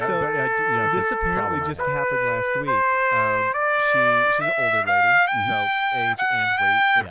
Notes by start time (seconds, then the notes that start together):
0.00 A4
1.78 B4
2.66 C5
3.53 D5
4.40 E5
4.86 F5
5.27 G5
6.18 F#5
6.58 G5